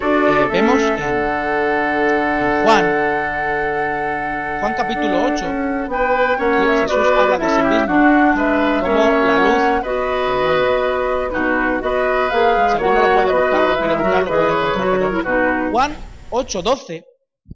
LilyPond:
<<
  \new Staff \with { instrumentName = "flute" } { \time 4/4 \tempo 4 = 122 d''4 e''4 fis''2~ | fis''1~ | fis''1 | g''4 fis''8 e''8 d''4 e''4 |
fis''4 e''2 fis''4 | dis''2. b'4 | dis''4 f''4 fis''4 dis''4 | e''4 dis''8 cis''4. b'4 | }
  \new Staff \with { instrumentName = "oboe" } { \time 4/4 a'1~ | a'1~ | a'1 | b'4 cis''4 b'4 a'8 g'8 |
fis'4 b'4 cis''2 | b'2. fis'4 | b'2 cis''4 b'4~ | b'8 ais'8 b'4. ais'8 fis'4 | }
  \new Staff \with { instrumentName = "clarinet" } { \time 4/4 fis'4 cis'4 d'2~ | d'1~ | d'1~ | d'4 cis'4 fis'4 e'4 |
d'2 cis'2 | fis'2. dis'4 | fis'4 gis'4 fis'2 | e'8 fis'8 gis'4 fis'8. e'16 dis'4 | }
  \new Staff \with { instrumentName = "bassoon" } { \time 4/4 d'4 a4 d2~ | d1~ | d2 d'4 cis'4 | b4 ais4 b4 cis'4 |
d'4 gis4 ais2 | b2. b,4 | b4 ais8 gis8 ais4 b8 dis'8 | gis8 fis8 e4 fis4 b,4 | }
>>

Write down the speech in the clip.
eh, vemos en, en Juan, Juan capítulo 8, Jesús habla de sí mismo como la luz del mundo. Si alguno lo puede buscar o lo quiere buscar, lo puede encontrar. Pero Juan 8, 12,